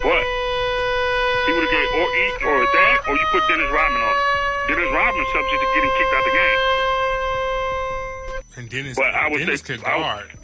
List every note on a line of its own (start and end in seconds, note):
0.00 2.38 B4
2.41 3.01 C#5
3.03 3.59 D#5
3.59 4.79 C#5
4.81 8.41 C5